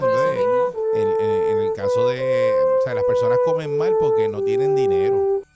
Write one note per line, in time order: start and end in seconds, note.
0.00 0.35 C5
0.35 0.71 B4
0.74 1.79 A4
1.79 2.15 B4
2.17 2.89 C5
2.89 3.61 B4
3.61 4.33 A4
4.33 5.42 G4